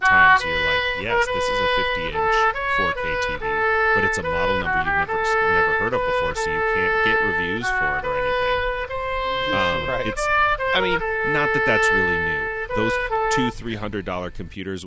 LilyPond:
\new Staff \with { instrumentName = "oboe" } { \time 4/4 \tempo 4 = 142 fis'4 b'4. ais'8 b'4~ | b'4 a'4 cis''4 b'4 | a'2 b'4 fis'8 g'8 | a'2 b'4 a'4~ |
a'2 fis'4 b'4~ | b'4 c''2. | d''4 c''8 ais'8 a'2~ | a'2 b'4 a'4 | }